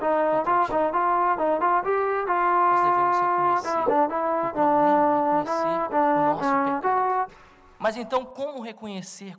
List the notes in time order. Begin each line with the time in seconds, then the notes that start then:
0.00 D#4
0.45 F4
0.71 D#4
0.93 F4
1.38 D#4
1.60 F4
1.84 G4
2.26 F4
3.64 E4
3.88 D4
4.09 E4
4.54 D4
5.45 E4
5.91 D4
6.39 C#4
6.83 F#4